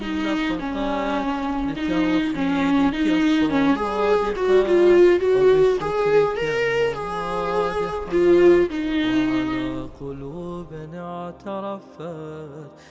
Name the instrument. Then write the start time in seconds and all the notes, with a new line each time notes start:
viola
0.00 D#4
0.58 C#4
1.75 D#4
2.34 C#4
2.92 D#4
3.50 C#4
3.76 G#4
4.36 F#4
4.65 F4
5.19 F#4
5.80 G#4
6.36 A#4
6.93 G#4
8.11 F4
8.69 D#4